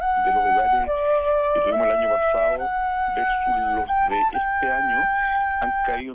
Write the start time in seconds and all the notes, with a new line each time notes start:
0.00 F#5
0.86 D5
1.71 E5
2.58 F#5
3.87 G5
4.09 A5
4.32 G5